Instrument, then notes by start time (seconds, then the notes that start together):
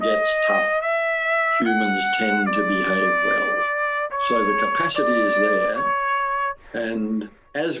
trumpet
0.00 D#5
0.81 E5
1.65 F#5
2.45 D5
4.10 C#5
4.95 D5
5.75 C#5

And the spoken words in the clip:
gets tough, humans tend to behave well. So the capacity is there. And as